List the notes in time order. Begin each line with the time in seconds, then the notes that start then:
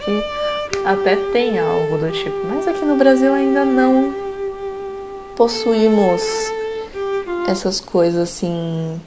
0.00 D5
0.69 G4
1.38 A4
2.07 G4
5.50 A4
6.93 G4
7.26 F4